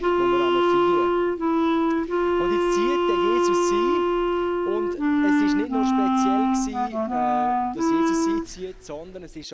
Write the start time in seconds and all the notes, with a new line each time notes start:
0.00 F4
1.37 E4
2.07 F4
4.97 D4
5.67 C4
6.70 B3
6.90 A3
7.06 B3
7.74 E4